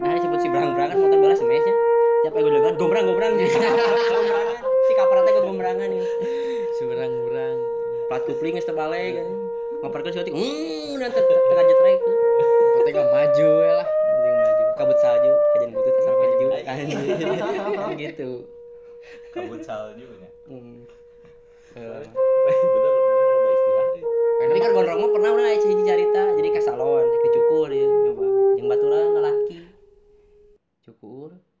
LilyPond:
\new Staff \with { instrumentName = "horn" } { \time 4/4 \tempo 4 = 65 f'4 g'8 ais'4 a'8 ais'4~ | ais'4 c''4 ais'2~ | ais'1 | c''4 ais'4 d''4 dis''4 |
d''4 c''4 ais'2~ | ais'1 | c''2 ais'4 gis'4~ | gis'4 ais'4 gis'8 g'8 gis'4 | }